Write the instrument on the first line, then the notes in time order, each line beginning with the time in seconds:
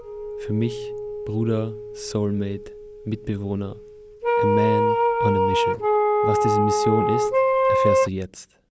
saxophone
0.00 G#4
4.22 A#4
5.79 G#4
7.30 C5